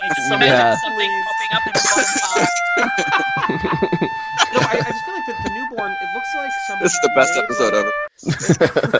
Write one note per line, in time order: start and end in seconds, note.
0.00 0.56 G5
0.56 1.71 A5
1.71 2.29 G5
2.30 2.85 F5
2.85 3.41 G5
3.41 5.72 A5
5.77 6.92 G5
6.92 7.48 F5
7.48 8.06 D5